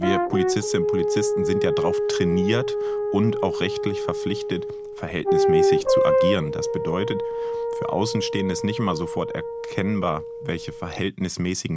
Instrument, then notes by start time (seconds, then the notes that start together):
horn
0.01 F4
0.31 F#4
0.59 G#4
5.24 G4
5.85 C5
6.39 A#4